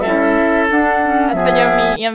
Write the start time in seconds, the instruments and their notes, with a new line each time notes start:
0.00 bassoon C#4, clarinet E4, oboe A4, flute E5
0.69 clarinet D4, bassoon D4, flute F#5
1.03 clarinet C#4
1.31 bassoon F3, clarinet B3, oboe G#4, flute E5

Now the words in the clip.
Igen. Hát vagy ami ilyen